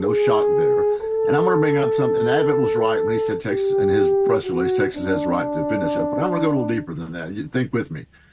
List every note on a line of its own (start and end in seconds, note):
0.00 0.98 G#4
1.00 3.46 A4
3.47 4.43 G4
4.43 4.92 F#4
4.94 6.91 D4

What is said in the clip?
No shock there. And I'm going to bring up something. And Abbott was right when he said Texas, in his press release, Texas has the right to defend itself. But I'm going to go a little deeper than that. You think with me.